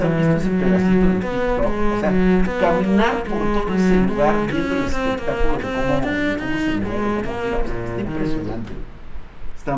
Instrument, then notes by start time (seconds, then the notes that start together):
cello
0.00 E3
0.42 F#3
1.22 B3
1.64 G#3
2.04 F#3
2.45 B3
2.84 A#3
3.27 G#3
3.68 F#3
4.08 G#3
4.51 C#4
4.92 C4
5.18 A#3
5.62 C4
6.03 D4
6.38 D#4
6.83 G#3
7.24 A#3
7.66 A#2
8.05 D#3